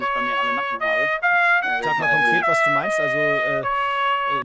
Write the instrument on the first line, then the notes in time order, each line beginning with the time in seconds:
trumpet
0.00 C#5
0.80 D#5
1.22 F5
1.62 F#5
1.82 A#5
2.02 G#5
2.42 E5
2.82 D#5
3.62 C#5